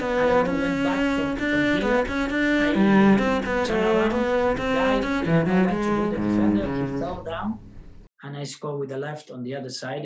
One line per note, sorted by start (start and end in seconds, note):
0.00 0.45 B3
0.45 1.36 C#4
1.39 1.81 D4
1.81 2.04 B3
2.08 2.29 C#4
2.29 2.75 D4
2.75 3.18 G3
3.18 3.41 C4
3.46 3.68 B3
3.68 4.11 A3
4.11 4.56 B3
4.57 5.02 C4
5.02 5.25 C#4
5.25 5.46 E3
5.46 5.68 F#3
5.69 6.14 G#3
6.16 6.61 G#2
6.61 7.07 C#3